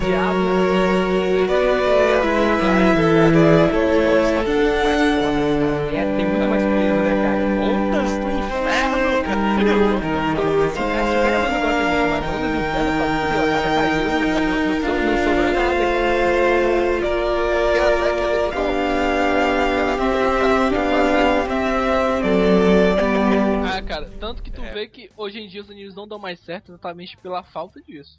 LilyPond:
<<
  \new Staff \with { instrumentName = "violin" } { \time 4/4 \tempo 4 = 81 cis''2 d''4 e''4~ | e''8 d''8 cis''4 fis''2 | g''1~ | g''2~ g''8 f''4.~ |
f''8 g''2.~ g''8 | f''2. d''4~ | d''4 f''2 e''4 | f''4 e''4 d''2 | }
  \new Staff \with { instrumentName = "violin" } { \time 4/4 ais'2 b'2 | a'8 gis'8 a'2. | b'2.~ b'8 c''8~ | c''8 ais'8 gis'8 ais'8 g'8 c''4 ais'8~ |
ais'1~ | ais'4 c''2 ais'4~ | ais'4 g'2.~ | g'2 a'4 g'4 | }
  \new Staff \with { instrumentName = "viola" } { \time 4/4 fis'2. e'4~ | e'2 d'2~ | d'2.~ d'8 dis'8~ | dis'2.~ dis'8 d'8~ |
d'8 dis'2.~ dis'8 | f'1~ | f'4 d'2 c'4 | d'4 c'2 b4 | }
  \new Staff \with { instrumentName = "cello" } { \time 4/4 fis2 b8 a8 gis8 fis8 | e4 a4 d'4 d4 | g2.~ g8 c'8~ | c'8 g4 dis4 gis4 ais8~ |
ais8 dis2~ dis8 dis'4 | d'4 a2 ais4~ | ais4 b2 c'4 | b4 c'4 fis4 g4 | }
>>